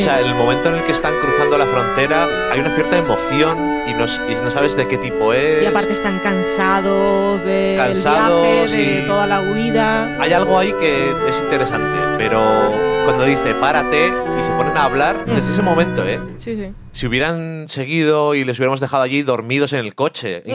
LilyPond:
<<
  \new Staff \with { instrumentName = "oboe" } { \time 4/4 \tempo 4 = 118 b'4. cis''8 d''4 e''4 | fis''4 g''8 fis''8 e''4 fis''4~ | fis''4 e''2.~ | e''1 |
fis''1~ | fis''4 e''2 d''4 | e''4 fis''4 e''4 d''4 | cis''2 b'2 | }
  \new Staff \with { instrumentName = "flute" } { \time 4/4 fis'2 b'4. cis''8 | d''8 dis''8 b'4. a'4. | b'2 a'2~ | a'1~ |
a'1 | b'2 a'8 g'8 fis'4 | g'4 a'4 g'8 fis'4. | g'4 fis'8 e'8 dis'2 | }
  \new Staff \with { instrumentName = "cello" } { \time 4/4 d'4. e'8 fis'4 g'4 | a'4 d'4 e'4 d'4~ | d'2 cis'2~ | cis'1 |
d'1~ | d'2 cis'4 d'4 | b4 c'4 cis'4 b4~ | b4 ais4 fis2 | }
  \new Staff \with { instrumentName = "tuba" } { \time 4/4 b2~ b8 a8 g4 | d'8 fis8 b4 cis'4 d'4 | b4 g4 a2~ | a1 |
d'4 d2 d'8 cis'8 | b8 a8 g8 e8 a4 d4 | g4 a4 ais4 b4 | e4 fis4 b,2 | }
>>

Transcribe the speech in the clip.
O sea, en el momento en el que están cruzando la frontera, hay una cierta emoción y no, y no sabes de qué tipo es. y aparte están cansados del Cansados viaje, de y- toda la huida. Hay algo ahí que es interesante, pero cuando dice párate y se ponen a hablar, Mm. desde ese momento, ¿eh? Sí, sí. Si hubieran seguido y les hubiéramos dejado allí dormidos en el coche, Mm.